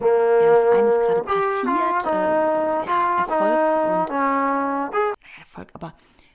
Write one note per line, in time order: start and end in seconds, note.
0.00 1.23 A#3
1.27 1.66 G4
1.66 2.04 F4
2.04 2.86 D#4
2.86 3.27 F4
3.29 4.09 D#4
4.09 4.91 C#4
4.93 5.13 G#4